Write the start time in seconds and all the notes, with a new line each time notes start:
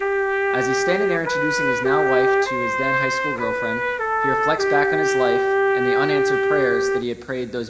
0.00 G4
1.26 B4
1.84 G4
2.46 C5
3.38 B4
3.99 A4
4.58 G4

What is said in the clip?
As he's standing there introducing his now wife to his then high school girlfriend, he reflects back on his life and the unanswered prayers that he had prayed those